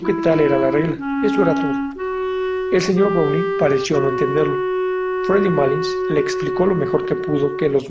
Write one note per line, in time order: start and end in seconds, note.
0.00 0.96 E4
0.96 1.93 C#4
1.95 2.92 F#4
2.93 3.88 G4
3.88 7.76 F#4